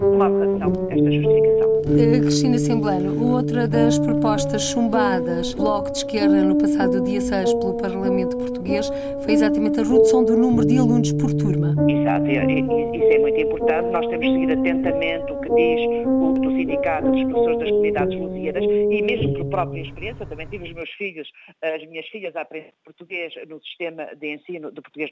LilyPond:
\new Staff \with { instrumentName = "tuba" } { \time 4/4 \tempo 4 = 97 g4 fis8 d8 a4 d4~ | d2 d'4 cis'4 | b4 cis'4 d'4 b4 | ais4 b4 cis'4 d'4 |
a4 d2 d'4 | c'8 ais8 a4 ais4 c'4 | cis'4 ais4 c'4 cis'8 c'8 | ais8 gis8 fis4 gis4 cis4 | }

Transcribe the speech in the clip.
Uma aberração esta justificação. Uh, Cristina Semblano, outra das propostas chumbadas do Bloco de Esquerda no passado dia 6 pelo Parlamento Português foi exatamente a redução do número de alunos por turma. Exato, isso é muito importante. Nós temos de seguir atentamente o que diz o, o Sindicato dos Professores das Comunidades Lusíadas e mesmo por própria experiência, também tive os meus filhos, as minhas filhas a aprender português no sistema de ensino de português